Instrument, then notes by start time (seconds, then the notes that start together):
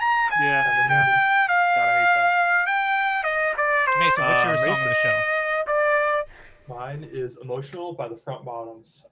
trumpet
0.00 A#5
0.30 G#5
0.89 G5
1.48 F5
2.66 G5
3.23 D#5
3.57 D5
3.86 C5
4.16 D5
4.47 D#5
5.67 D5